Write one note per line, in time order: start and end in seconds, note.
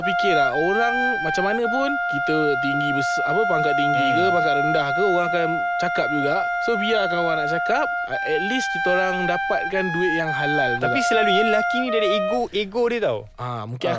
0.00 0.51 F5
0.51 1.59 G5
1.61 8.10 F5
8.10 9.72 G5
9.72 10.25 G#5
10.25 10.79 G5
10.81 11.85 F5
11.85 12.39 D#5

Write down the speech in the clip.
fikir lah Orang Macam mana pun Kita tinggi besar, Apa pangkat tinggi hmm. ke Pangkat rendah ke Orang akan Cakap juga So biarkan orang nak cakap uh, At least kita orang Dapatkan duit yang halal Tapi tak? selalunya Lelaki ni dia ada ego Ego dia tau Ah, mungkin Ah.